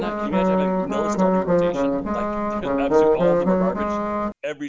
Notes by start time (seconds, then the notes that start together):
0.00 G#3
0.31 F#3
0.88 G#3
1.16 F#3
1.46 F3
1.72 C#3
2.04 G#3
2.63 C#3
2.89 D#3
3.18 F3
3.44 F#3
3.74 G#3